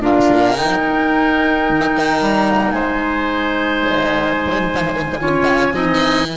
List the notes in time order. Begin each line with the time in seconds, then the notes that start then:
0.00 D4 F4 A#4 F5
0.54 D#4 G5
2.16 G3 A#5
2.71 G#3 C5 G#5
5.19 C#4 F4 C#5
5.72 C4 D#4 D#5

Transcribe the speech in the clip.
maksiat maka Eh, perintah untuk mentaatinya